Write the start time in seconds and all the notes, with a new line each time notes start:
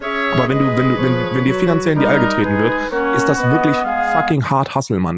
0.00 C#4 G#4 C#5 E5
0.48 G#3 B4 D#5
0.96 F3 C#5
1.44 F#3 F#4
1.93 G3 D#4 A#4 D#5
2.38 G#3 G#4 B4
2.89 A#3 C#4 F#4 C#5
3.35 B3 D#5
3.83 G#3 G#4 F5